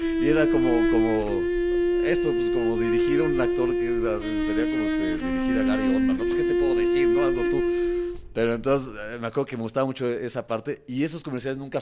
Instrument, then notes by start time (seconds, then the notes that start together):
viola
0.00 E4
1.28 F4
4.20 D#4
5.20 C4
6.18 F4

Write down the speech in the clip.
y era como, como, esto, pues como dirigir a un actor que sería como este, dirigir a Gary Oldman, ¿no? Pues, ¿qué te puedo decir? No, hazlo tú. Pero entonces eh, me acuerdo que me gustaba mucho esa parte y esos comerciales nunca